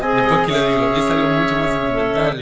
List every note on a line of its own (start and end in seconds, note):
0.00 0.47 C4
0.00 1.90 G#4
0.00 0.48 D#5
0.00 0.47 G#5
0.48 2.33 C#4
0.48 2.33 C#5
0.48 2.33 E5
1.92 2.33 A4